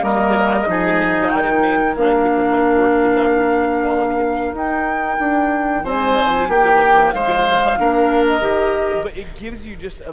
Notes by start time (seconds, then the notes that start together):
0.00 G3 A#3 A#4 D#5
0.66 F3 D#4 G#4
1.29 D#3 A#4 G5
1.96 A#3 D4 F5
4.53 D#4 G5
5.19 D4
5.84 C4 C5 G#5
6.48 A#3 G4 G5
7.12 G#3 C5 F5
7.77 A#3 D4 A#4
8.27 D#5
8.40 D#3 G4